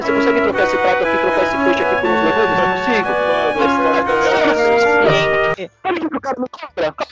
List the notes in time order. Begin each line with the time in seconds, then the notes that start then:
0.00 C#4 E4 A#4 E5
0.52 D#4 F#4 B4 F#5
1.02 E4 G#5
1.29 D#4
1.52 C#4 C#5
1.79 B3
2.02 A3 F#4 A5
2.28 G#3
2.54 F#3
3.04 B3 D5 G#5
3.53 C#4 F4 C#5
3.78 B4
4.04 D#4 A#4 F#5
4.30 D#4
4.54 A#3 F5
4.84 D4
5.06 D#3 G4 D#5